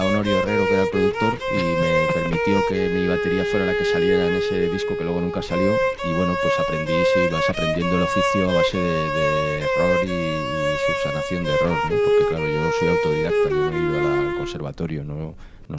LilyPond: \new Staff \with { instrumentName = "violin" } { \time 4/4 \tempo 4 = 131 cis''8 c''8 ais'4 gis'8 ais'8 c''4~ | c''4 ais'4 gis'2~ | gis'1 | c''4 cis''2 c''4 |
cis''8 dis''8 cis''4. c''8 cis''4~ | cis''4 c''4 cis''2~ | cis''4 c''8 ais'8 gis'4 ais'4~ | ais'4 gis'8 fis'8 f'2 | }